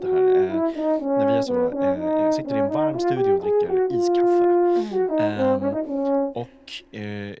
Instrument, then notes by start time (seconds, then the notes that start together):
horn
0.00 F#4
0.49 E4
0.75 D#4
0.98 C#4
1.46 B3
1.71 C#4
1.94 D#4
2.44 C#4
2.68 D#4
2.94 F4
3.15 G4
3.42 G#4
3.68 F#4
3.88 F4
4.90 F#4
5.09 D#4
5.36 C4
5.59 C#4
5.72 D#4
5.87 C#4